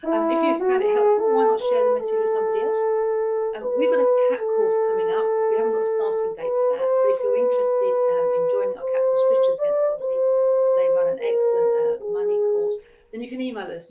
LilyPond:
\new Staff \with { instrumentName = "horn" } { \time 4/4 \tempo 4 = 150 e'4. fis'8 gis'4 a'4 | b'4 a'2.~ | a'4 b'2 a'4~ | a'1 |
b'4 c''4 b'2~ | b'2 c''2 | d''4 c''2. | ais'2 gis'2 | }